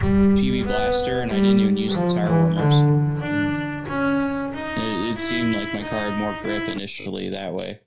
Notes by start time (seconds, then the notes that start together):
0.01 G3
0.65 B3
1.28 G3
1.94 F3
2.27 E3
2.59 D3
3.21 D4
3.88 C#4
4.53 D#4
5.16 E4
5.81 D#4
6.44 E4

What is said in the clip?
PB Blaster and I didn't even use the tire warmers. mm, It, it seemed like my car had more grip initially that way.